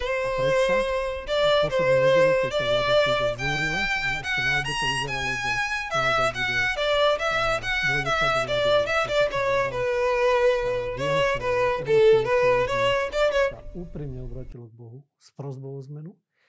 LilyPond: \new Staff \with { instrumentName = "violin" } { \time 4/4 \tempo 4 = 142 c''2. d''4 | c''2 d''2 | g''2 fis''4 ais''4 | gis''2 e''4 fis''4 |
d''4 e''4 fis''4 e''4 | d''4 e''8 d''8 cis''4 b'4~ | b'2 cis''4 b'4 | a'4 b'4 cis''4 d''8 cis''8 | }